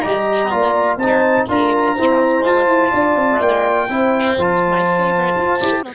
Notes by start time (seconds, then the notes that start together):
0.00 G3 G4 D#5 A#5
0.49 A#3 F4 D5
0.96 C4 D#4 C5 A5
1.48 D4 F4 A#4 A#5
1.94 C4 E4 C5
2.43 F4 A5
2.67 E4
2.91 D4 D5
3.15 C4
3.40 A#3 G5
3.88 C4 E4 C5
4.37 F3 F4 A5
5.36 F4
5.60 E4 G4